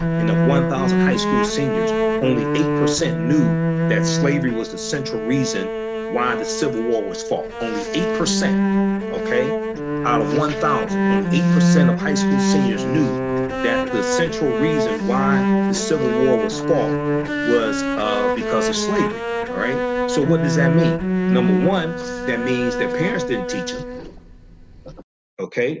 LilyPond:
\new Staff \with { instrumentName = "cello" } { \time 4/4 \tempo 4 = 80 e4 fis8 gis8 a4 d4 | e2 a2~ | a2 ais8 a8 g4 | a4 d4 a8 g8 f4 |
g4 c4 c'8 b8 a4 | g4 a4 d4 d'8 cis'8 | b8 a8 gis8 ais8 b4 e4 | fis4 b2. | }